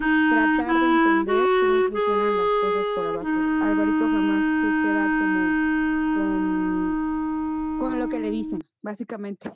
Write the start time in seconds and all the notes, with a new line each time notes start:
0.00 D#4
0.65 E4
1.25 F#4
1.92 G#4
3.20 D#4